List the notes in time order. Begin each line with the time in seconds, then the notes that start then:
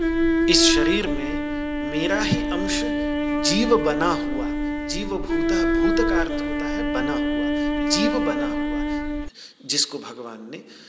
0.00 E4
1.05 D4
5.28 E4
6.27 D4